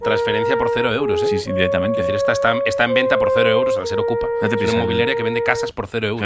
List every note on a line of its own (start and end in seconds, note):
0.01 0.94 A#4
0.94 1.42 G#4
1.45 2.87 C#5
2.87 3.81 C5
3.81 5.71 A#4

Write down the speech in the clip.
Transferencia por cero euros, ¿eh? Sí, sí, directamente. Es decir, esta está, está en venta por cero euros al ser ocupa. Date es prisa, una inmobiliaria que vende casas por cero euros.